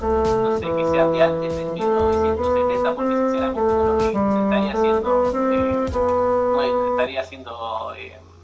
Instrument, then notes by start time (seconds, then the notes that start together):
bassoon
0.00 A3
0.61 E3
1.78 A3
2.36 B3
2.96 C4
3.55 A3
4.12 G3
4.71 A3
5.03 B3
5.32 C4
5.92 B3